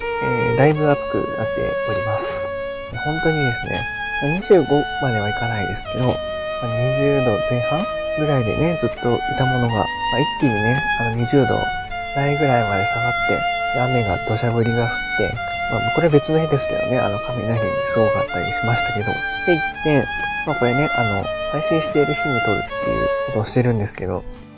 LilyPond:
\new Staff \with { instrumentName = "violin" } { \time 4/4 \tempo 4 = 82 ais'4 cis''2. | fis''4 gis''4 fis''2 | dis''1~ | dis''16 fis''4 ais''4 gis''4 fis''8.~ |
fis''16 f''2.~ f''8. | fis''4 f''4 dis''2 | cis''4 f''4 g''4 gis''4 | f''4 dis''4 f''4 cis''4 | }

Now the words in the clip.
えー、だいぶ暑くなっております。本当にですね、25まではいかないですけど、20度前半 ぐらいでね、ずっといたものが、まあ、一気にね、あの20度 ないぐらいまで下がって、雨が土砂降りが降って、まあ、これ別の日ですけどね、あの、雷にすごかったりしましたけど、で、一点、まあ、これね、あの、配信している日に撮るっていうことをしてるんですけど、